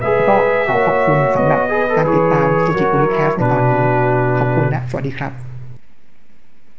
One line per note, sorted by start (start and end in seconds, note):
0.00 0.71 G#3
0.00 0.67 G#4
0.00 0.69 B4
0.00 1.36 E5
0.67 1.36 A#3
0.67 1.69 F#4
0.67 1.70 C#5
1.36 2.04 B3
1.36 2.04 D#5
1.69 1.86 G#4
1.69 2.73 B4
1.89 2.05 A4
2.04 2.72 E3
2.04 2.73 G#4
2.04 3.40 C#5
2.73 3.39 F#3
2.73 3.07 F#4
2.73 3.40 A#4
3.08 3.37 E4
3.37 4.75 B2
3.37 4.74 D4
3.37 4.77 F#4
3.37 4.76 B4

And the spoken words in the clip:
แล้วก็ขอขอบคุณสำหรับการติดตามสุจิปุริแคสในตอนนี้ขอบคุณและสวัสดีครับ